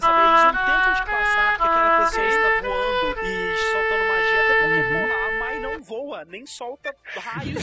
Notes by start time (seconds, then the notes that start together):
0.01 E4
0.53 F#4
1.06 G#4
1.58 E4
2.11 A4
2.62 B4
3.15 A4